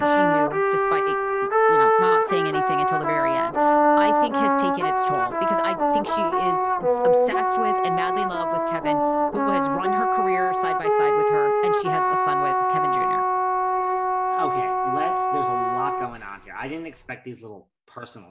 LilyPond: \new Staff \with { instrumentName = "trombone" } { \time 4/4 \tempo 4 = 119 d'4 g'2 a'4~ | a'8 g'8 fis'4 e'4 d'4~ | d'8 cis'4 fis'4 e'4 d'8 | e'8 fis'4 b4 fis'4.~ |
fis'8 e'4 d'4 cis'4 fis'8~ | fis'4. gis'2 fis'8~ | fis'1~ | fis'1 | }